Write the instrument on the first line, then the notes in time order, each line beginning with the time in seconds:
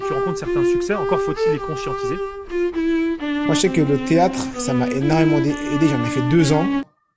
viola
0.00 G4
0.44 F4
0.90 G4
1.36 A4
1.57 G4
2.50 F4
2.73 E4
3.19 D4
3.63 C4
4.53 B3
5.02 E4
5.48 D4
6.37 C#4